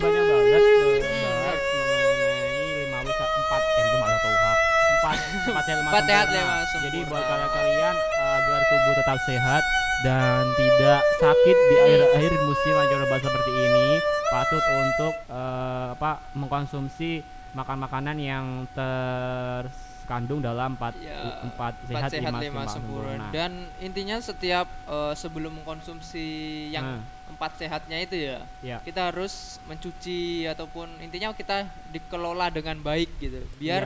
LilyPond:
\new Staff \with { instrumentName = "violin" } { \time 4/4 \tempo 4 = 59 gis'4 cis''2 dis''4 | e''4 fis''2 dis''4 | e''4 fis''4 d''4 b'4 | cis''4 d''4 e''4 fis''4~ |
fis''1~ | fis''1~ | fis''1~ | fis''1 | }